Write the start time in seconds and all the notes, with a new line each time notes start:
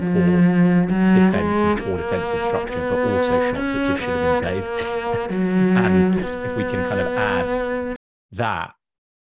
0.00 F3
0.89 F#3
1.33 G#3
1.79 A#3
2.68 B3
3.55 C#4
3.99 B3
4.43 A#3
5.29 F#3
6.22 B3